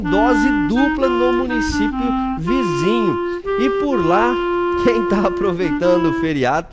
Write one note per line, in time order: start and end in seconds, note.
0.02 0.73 D4
0.73 0.97 D#4
0.99 1.46 F4
1.46 1.70 D#4
1.70 1.90 D4
1.90 2.39 C4
2.44 3.41 F4
3.43 3.88 G4
3.88 5.57 F4
5.58 5.80 D4
5.80 6.28 E4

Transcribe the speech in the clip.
dose dupla no município vizinho. E por lá, quem está aproveitando o feriado